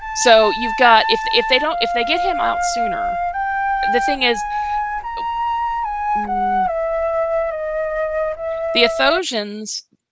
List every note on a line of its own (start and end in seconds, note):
0.00 1.67 A5
1.68 3.32 F5
3.32 4.16 G5
4.18 5.01 G#5
5.03 5.84 A#5
5.84 6.25 G#5
6.26 6.67 F#5
6.67 7.51 E5
7.51 8.34 D#5
8.36 9.19 E5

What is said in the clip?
So you've got if if they don't if they get him out sooner, the thing is, mm, the Athosians,